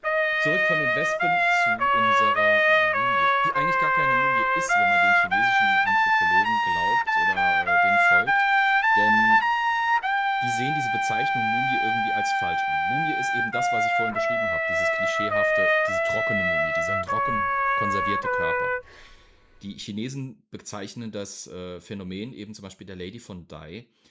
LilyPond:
\new Staff \with { instrumentName = "trumpet" } { \time 4/4 \tempo 4 = 102 dis''2 f''4 cis''4 | dis''4 cis''4 c''2 | f''4 g''4 a''4 ais''4 | a''8 g''8 f''4 g''4 a''4 |
ais''4 g''2.~ | g''2. f''4 | e''2 dis''4 e''4~ | e''4 cis''2 b'4 | }